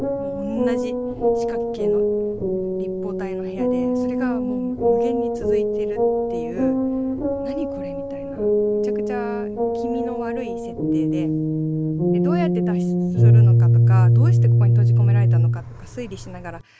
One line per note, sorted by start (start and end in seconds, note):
0.00 0.56 C#4
0.56 1.16 B3
1.21 1.77 A#3
1.77 2.37 G#3
2.40 3.57 F#3
3.57 4.77 B3
4.81 5.41 A#3
5.41 5.96 G#3
5.96 6.56 A#3
6.57 7.17 C4
7.21 8.36 C#4
8.36 9.56 G#3
9.56 10.76 A#3
10.78 11.98 D#3
11.98 13.16 F3
13.16 15.56 A#2